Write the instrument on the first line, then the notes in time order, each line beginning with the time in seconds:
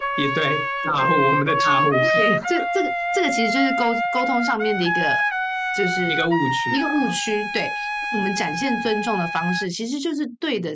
trumpet
0.00 C#5
0.97 C5
1.46 C#5
1.91 D#5
2.44 F5
4.59 F#5
4.84 G#5
5.31 F#5
6.30 A#5
6.76 G#5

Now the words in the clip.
也对，大户，我们的大户。对，这这个这个其实就是沟沟通上面的一个。这是一个误区，一个误区。对，我们展现尊重的方式，其实就是对的。